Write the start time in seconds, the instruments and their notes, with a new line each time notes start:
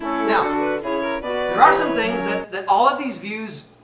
0.00 bassoon A3, saxophone C#4, violin E4, clarinet A4
0.38 bassoon D3, saxophone D4, violin F#4
0.60 clarinet B4
0.81 bassoon C#3, saxophone E4, violin G#4, clarinet C#5
1.01 violin A#4
1.20 bassoon B2, saxophone F#4, violin B4, clarinet D5
1.62 bassoon E3, saxophone G4, clarinet C#5
1.82 saxophone E4
2.03 bassoon F#3, saxophone C#4, violin A#4